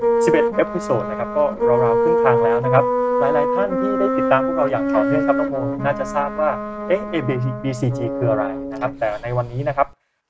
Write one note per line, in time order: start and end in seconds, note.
0.00 0.50 A#3
0.50 1.56 G#3
1.59 2.61 A#3
2.61 3.67 B3
3.67 4.72 C4
4.72 5.50 C#4
5.50 5.77 C#3
5.78 7.87 G#3
7.87 8.92 C#3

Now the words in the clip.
11 episode นะครับก็ราวๆครึ่งทางแล้วนะครับ หลายๆท่านที่ได้ติดตามพวกเราอย่างต่อเนื่องครับน้องโมน่าจะทราบว่าเอ๊ะ BCG คืออะไรนะครับแต่ในวันนี้นะครับอ่า